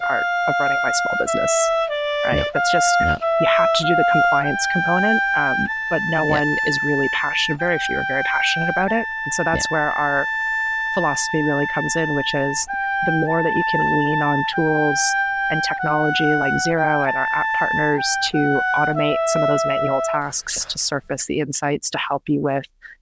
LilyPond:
\new Staff \with { instrumentName = "clarinet" } { \time 4/4 \tempo 4 = 95 f''2 e''4 d''4 | f''4 e''4 f''4 g''4~ | g''4 a''2. | g''2 a''2~ |
a''1 | g''4 a''2 g''4~ | g''4 fis''4. g''8 a''4~ | a''8 g''8 fis''4 e''2 | }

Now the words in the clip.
part of running my small business. Right. No. That's just, no. you have to do the compliance component. Um, but no yeah. one is really passionate. Very few are very passionate about it. And so that's yeah. where our philosophy really comes in, which is the more that you can lean on tools and technology like Xero and our app partners to automate some of those manual tasks to surface the insights to help you with